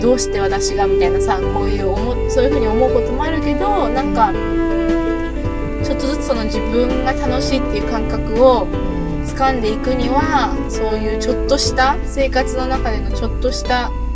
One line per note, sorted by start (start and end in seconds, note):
0.00 2.13 G4
2.13 3.20 A4
3.21 4.25 D4
4.25 5.32 E4
5.34 9.63 D4
9.64 10.70 C#4
10.70 11.77 A3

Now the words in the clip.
どうして私がみたいなさこういう思そういうふうに思うこともあるけどなんかちょっとずつその自分が楽しいっていう感覚を掴んでいくにはそういうちょっとした生活の中でのちょっとした